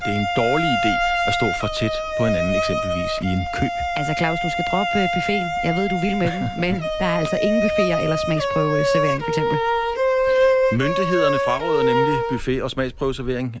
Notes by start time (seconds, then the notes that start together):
0.00 F5
1.60 D#5
3.22 F5
6.80 D#5
8.39 C#5
9.19 A#4
9.96 C5
10.79 C#5
11.59 A#4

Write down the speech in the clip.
det er en dårlig idé at stå for tæt på en anden, eksempelvis i en kø. Altså Claus, du skal droppe buffeten. Jeg ved, du vil med den, men der er altså ingen buffeter eller smagsprøveservering for eksempel. Myndighederne fraråder nemlig buffet og smagsprøveservering.